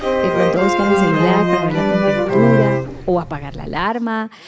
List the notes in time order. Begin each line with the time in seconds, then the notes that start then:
0.00 C4 G4 C5 D#5
0.29 A#3
0.56 G#3 F4 C5 F5
0.84 G3 G4
1.12 F3 G#4 D#5
1.43 F4
1.69 G3 D4 B4 D5
2.00 G4
2.13 F4
2.27 C3 E4 G4 C5